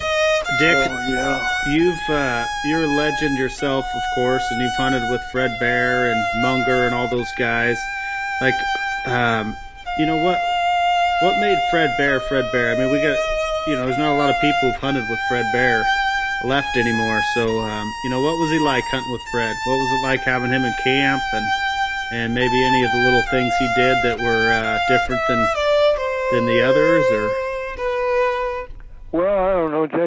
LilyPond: \new Staff \with { instrumentName = "violin" } { \time 4/4 \tempo 4 = 67 dis''8 f''8 fis''4 gis''2 | fis''2 f''2 | g''2. f''4~ | f''4. dis''2 f''8~ |
f''8 g''2 gis''4 ais''8~ | ais''4. a''4 g''4.~ | g''4 a''8 g''8 f''4 g''8 f''8 | e''8 d''8 c''2 b'4 | }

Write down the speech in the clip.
Dick, oh, yeah. you've, uh, you're a legend yourself, of course, and you've hunted with Fred Bear and Munger and all those guys. Like, um, you know, what, what made Fred Bear Fred Bear? I mean, we got, you know, there's not a lot of people who've hunted with Fred Bear left anymore. So, um, you know, what was he like hunting with Fred? What was it like having him in camp and, and maybe any of the little things he did that were, uh, different than, than the others or? Well, I don't know.